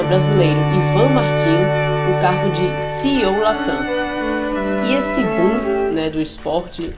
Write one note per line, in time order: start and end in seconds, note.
0.00 3.12 D3
0.00 3.15 F#4
0.00 3.85 A4
0.00 3.14 D5
3.12 3.47 D4
3.12 5.24 D4
3.12 4.54 F#5
3.50 3.85 C#4
3.85 4.20 B3
3.85 5.21 B4
4.20 4.53 A3
4.53 5.23 G3
4.53 5.94 E5
5.21 5.94 A3
5.21 5.95 C#4
5.21 5.56 A4
5.62 5.97 G4